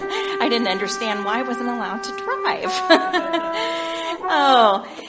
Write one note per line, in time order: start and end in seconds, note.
0.00 2.59 G4
2.64 3.14 F#4
3.14 4.19 E4
4.22 4.71 F#4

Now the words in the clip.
I didn't understand why I wasn't allowed to drive. oh,